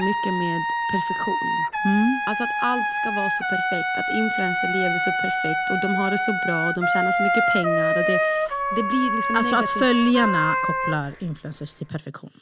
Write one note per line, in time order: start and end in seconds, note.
0.00 1.69 A#5
1.72 3.40 G#5
3.40 6.78 F#5
6.80 7.63 F5
7.63 8.47 D#5
8.49 10.14 C#5
10.14 10.99 C5